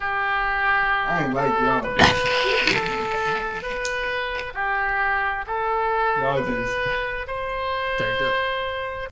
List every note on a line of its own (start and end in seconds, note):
0.00 1.35 G4
1.36 1.82 A4
1.83 2.74 B4
2.74 3.62 A4
3.62 4.53 B4
4.54 5.45 G4
5.46 6.35 A4
6.35 7.26 B4
7.27 9.09 C5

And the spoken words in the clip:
I ain't like y'all. y'all just Turned up.